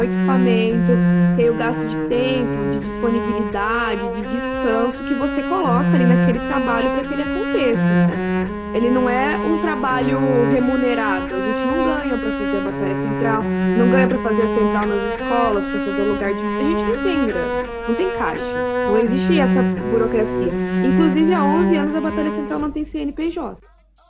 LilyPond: \new Staff \with { instrumentName = "cello" } { \time 4/4 \tempo 4 = 85 fis4 f4 dis4 cis4 | gis4 ais4 c'4 cis'4 | f4 c'4 cis'4 f8 fis8 | gis2 cis4 cis'4 |
c'4 cis'4 cis4 fis4 | gis4 ais8 c'8 cis'4 gis4 | cis'8 b8 ais4 b4 fis4 | b,4 fis4 g4 gis4 | }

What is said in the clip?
o equipamento, tem o gasto de tempo, de disponibilidade, de descanso que você coloca ali naquele trabalho para que ele aconteça. Ele não é um trabalho remunerado. A gente não ganha para fazer a batalha central, não ganha para fazer a central nas escolas, para fazer o lugar de. A gente não tem grana, não tem caixa, não existe essa burocracia. Inclusive, há 11 anos a batalha central não tem CNPJ,